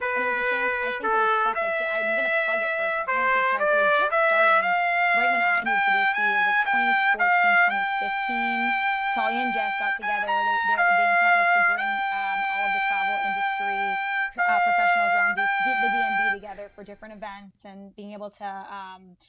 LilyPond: \new Staff \with { instrumentName = "trumpet" } { \time 4/4 \tempo 4 = 117 b'2 a'4 e''4~ | e''2 c''4 d''4 | e''4 f''2 g''4 | gis''4 g''4 f''4 g''4~ |
g''2.~ g''8 gis''8 | ais''4 f''2 g''4~ | g''1 | f''2 g''2 | }